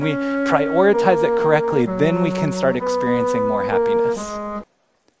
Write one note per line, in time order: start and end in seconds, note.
0.00 0.91 C#4
0.91 1.84 A#3
1.85 2.78 F#3
2.78 3.69 B3
3.69 4.15 A#3
4.15 4.61 G#3